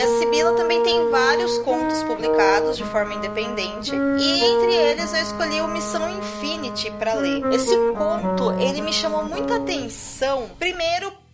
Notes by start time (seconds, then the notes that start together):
0.00 A#3
1.68 D#4
2.19 D#3
2.79 G#3
3.86 C#4
4.39 A#3
4.97 G#3
7.12 C#4
7.40 C4
7.65 A#3
7.93 G#3
8.20 F#3
8.75 G#3
9.30 C#3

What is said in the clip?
a Sibila também tem vários contos publicados de forma independente, e entre eles eu escolhi o Missão Infinity para ler. Esse conto, ele me chamou muita atenção, primeiro